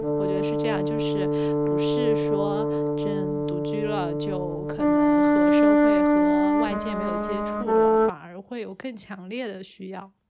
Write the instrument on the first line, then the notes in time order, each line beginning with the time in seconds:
bassoon
0.00 D3
4.77 D4
6.70 G#3
7.65 A3